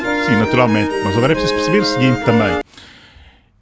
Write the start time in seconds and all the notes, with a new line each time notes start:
0.00 D4 F4 A#4 F5
0.42 D#4 G5
0.67 G#5
0.89 G3 A#5
1.32 G#3 C5 G#5
1.79 F5
2.20 A#3 D4 A#4
2.43 G#4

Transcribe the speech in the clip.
Sim, naturalmente. Mas agora é preciso perceber o seguinte também.